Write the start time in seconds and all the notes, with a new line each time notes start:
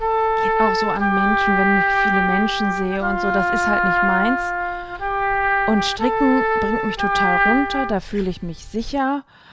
0.00 A4
0.99 G4
3.00 F4
4.99 G4
5.98 A4
6.97 G4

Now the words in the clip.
geht auch so an Menschen, wenn ich viele Menschen sehe und so. Das ist halt nicht meins. Und Stricken bringt mich total runter, da fühle ich mich sicher.